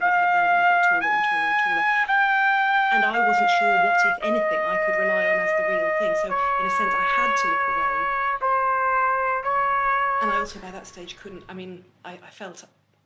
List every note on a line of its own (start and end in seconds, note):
0.00 1.00 F5
1.00 2.06 G#5
2.07 3.12 G5
3.13 4.18 F5
4.21 6.29 D#5
6.29 8.39 C#5
8.41 9.43 C5
9.43 10.48 C#5